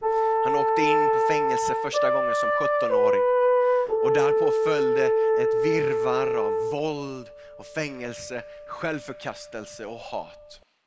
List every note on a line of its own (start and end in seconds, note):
0.01 1.93 A4
1.93 2.89 D5
2.90 3.87 B4
3.88 6.78 A4
6.78 10.63 D5